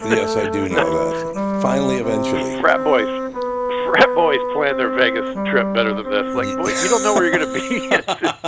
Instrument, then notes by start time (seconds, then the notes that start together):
bassoon
0.00 A3
0.69 E3
1.33 G3
2.00 C3
2.63 C4
3.33 B3
4.67 C4
5.34 G3
6.02 C4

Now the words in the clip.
yes, I do know that. Finally, eventually. frat boys. Frat boys plan their Vegas trip better than this. Like, boy, you don't know where you're going to be